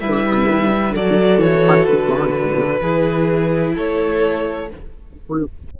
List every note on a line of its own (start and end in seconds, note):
0.00 0.94 G3
0.00 0.94 E4
0.00 0.95 B4
0.00 0.94 E5
0.94 1.41 F#3
0.94 2.81 F#4
0.94 2.81 A4
0.94 1.41 D5
1.41 1.87 E3
1.41 1.85 C#5
1.85 2.80 D3
1.85 3.73 B4
2.81 3.75 E3
2.81 4.68 E4
2.81 3.74 G#4
3.74 4.71 A3
3.74 4.68 A4
3.74 4.70 C#5